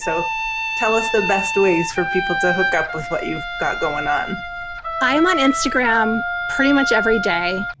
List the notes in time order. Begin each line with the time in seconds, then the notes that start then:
0.00 A5
1.95 G5
2.88 F5
4.83 E5
5.82 F5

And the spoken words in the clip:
So tell us the best ways for people to hook up with what you've got going on. I'm on Instagram pretty much every day.